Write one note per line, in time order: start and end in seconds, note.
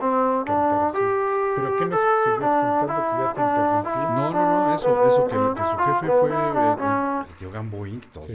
0.00 0.46 C4
0.46 0.93 D4
0.93 1.90 G4
1.91 2.40 A4
2.40 2.87 D4
2.87 3.35 E4
3.36 3.84 D4
3.84 4.32 E4
4.32 4.80 D4
4.82 5.30 B3
5.31 5.55 C4
5.55 5.78 E4
5.78 6.02 F4
6.05 6.29 B3
6.29 6.53 E4
6.53 6.77 D4
6.77 7.26 C#4